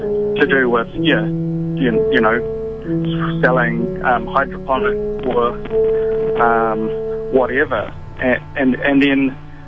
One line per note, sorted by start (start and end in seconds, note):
0.00 0.45 G#3
0.45 0.93 F#3
0.94 1.89 E3
1.90 2.84 A3
2.84 3.77 E3
3.77 4.72 F#3
4.74 5.69 G#3
5.69 7.60 A3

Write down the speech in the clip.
to do with, yeah, you, you know, selling um, hydroponic or um, whatever. And, and, and then